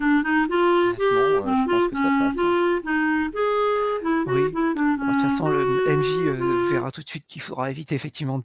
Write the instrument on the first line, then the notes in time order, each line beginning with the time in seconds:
clarinet
0.00 D4
0.23 D#4
0.48 F4
0.96 G4
1.43 C4
1.66 F4
1.90 C#4
2.34 F4
2.82 D#4
3.32 G#4
4.01 E4
4.25 F#4
4.52 E4
4.74 D4
4.96 C#4
5.42 F#4
6.37 F4